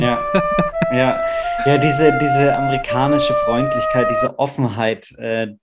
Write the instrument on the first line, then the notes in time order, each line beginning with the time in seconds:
flute
0.00 D5
0.72 E5
1.42 F5
2.87 D5
3.57 D#5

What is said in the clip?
Ja. Ja, ja, diese, diese amerikanische Freundlichkeit, diese Offenheit, äh,